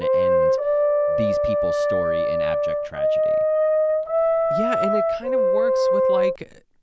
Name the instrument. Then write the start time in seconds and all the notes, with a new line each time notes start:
horn
0.00 C5
0.58 D5
2.93 D#5
4.05 E5
5.23 C5